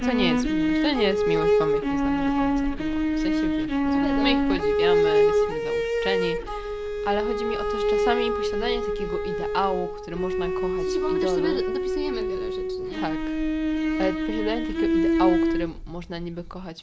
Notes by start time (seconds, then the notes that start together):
0.00 B3
0.45 D#4
0.94 G#4
1.82 C#4
2.79 D#4
3.68 C#4
4.58 G#4
5.50 A#4
6.46 G#4
10.15 F#4
12.91 D#4
14.74 E4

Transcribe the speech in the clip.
to nie jest miłość. To nie jest miłość, bo my ich nie znamy do końca. Imo. W sensie wiesz, No my ich podziwiamy, jesteśmy zauroczeni, ale chodzi mi o to, że czasami posiadanie takiego ideału, który można W kochać. sensie, bo my idolu, też sobie do- dopisujemy wiele rzeczy, nie? Tak. Ale posiadanie takiego ideału, który można niby kochać